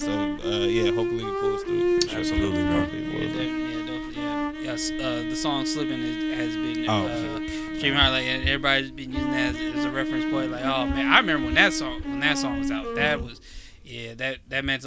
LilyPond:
\new Staff \with { instrumentName = "viola" } { \time 4/4 \tempo 4 = 145 d'4 f'2 g'4 | f'4 dis'4 d'4 dis'4~ | dis'2 d'4 dis'4~ | dis'1~ |
dis'1~ | dis'2 d'4 dis'8 d'8 | dis'4. cis'16 c'16 cis'4 dis'4~ | dis'4 cis'2 ais4 | }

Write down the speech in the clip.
So uh, yeah, hopefully he pulls through for sure. Absolutely, man. Hopefully he Yeah, pulls definitely, yeah, definitely, yeah. Yes, uh, the song "Slipping" is, has been Oh, uh, streaming hard. Like everybody's been using that as, as a reference point. Like, oh man, I remember when that song when that song was out. That Mm-hmm. was, yeah, that that meant.